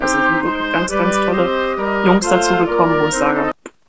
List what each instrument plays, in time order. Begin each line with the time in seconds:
0.00 bassoon C4, clarinet D#4, oboe G4, flute C5
0.44 bassoon G#3, oboe C5
0.87 bassoon G3, clarinet G4, oboe B4, flute D5
1.32 bassoon C4, oboe C5, flute D#5
1.77 bassoon G3, oboe A#4
2.20 bassoon A3, clarinet F4, oboe C5, flute F5
2.65 bassoon A#3, oboe A#4, flute D5
3.10 bassoon C4, clarinet D#4, flute C5
3.34 oboe A4, flute D#5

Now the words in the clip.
Also es sind wirklich ganz, ganz tolle Jungs dazugekommen, wo ich sage,